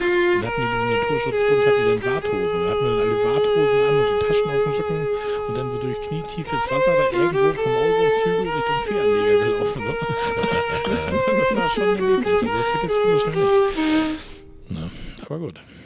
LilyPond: \new Staff \with { instrumentName = "violin" } { \time 4/4 \tempo 4 = 135 f'4 ais'2 gis'4~ | gis'8 g'8 gis'2.~ | gis'1~ | gis'2~ gis'8 ais'8 c''4 |
f'8 g'8 a'2 ais'4 | gis'2 ais'2~ | ais'4 c''4 ais'8 gis'8 fis'8 gis'8 | ais'4 gis'4 g'4 dis'4 | }